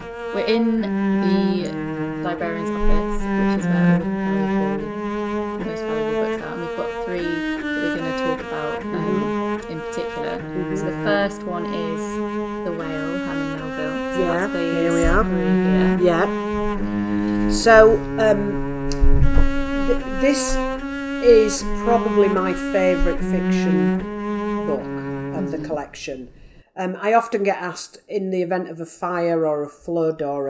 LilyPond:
\new Staff \with { instrumentName = "cello" } { \time 4/4 \tempo 4 = 75 ais4 g4 dis4 gis4 | g8 f8 g4 gis4 a4 | ais4 dis'8 d'8 c'8 ais8 gis4 | ais4 dis4 gis2 |
cis'4 c'4 cis'4 fis4 | gis4 gis,4 cis2 | cis'4 c'4 cis'4 gis4 | cis'4 fis4 gis4 cis4 | }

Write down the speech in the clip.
we're in the librarian's office, which is where all of the valuable, most valuable books are, and we've got three that we're going to talk about um, Mm-hmm. In particular. So the first one is the Whale, Herman Melville. So Yeah, here we are. three here. Yeah. So um, th- this is probably my favourite fiction book of the collection. Um, I often get asked in the event of a fire or a flood or